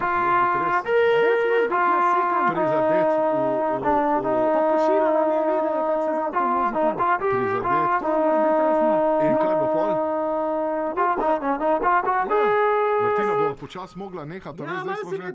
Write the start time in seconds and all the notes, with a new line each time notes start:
0.00 F4
0.84 A#4
1.70 F4
2.55 D#4
3.83 D4
4.23 D#4
6.32 F4
6.73 D#4
6.98 F4
7.19 G4
7.63 F4
8.02 D#4
10.96 F4
11.20 D#4
11.40 C#4
11.59 D#4
11.82 F4
12.05 F#4
12.29 G#4